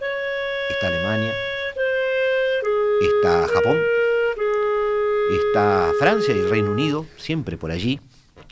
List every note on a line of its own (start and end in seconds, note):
0.00 1.74 C#5
1.75 2.62 C5
2.62 3.47 G#4
3.47 4.34 A#4
4.36 6.96 G#4